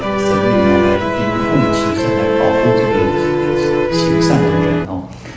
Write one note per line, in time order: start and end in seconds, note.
0.00 0.99 G3
0.00 0.51 G4
0.00 1.94 B4
0.00 0.97 D5
0.51 0.99 F4
0.99 1.96 G#3
0.99 2.94 E4
0.99 1.96 E5
1.94 2.92 A3
1.94 3.88 A4
1.94 2.93 C5
2.92 3.89 D3
2.92 3.90 F4
2.92 4.85 B4
3.90 4.85 E3
3.90 4.37 E4
3.90 4.85 G#4
4.37 4.85 D4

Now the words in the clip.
神明啊，来营护其身，来保护这个行善的人哦。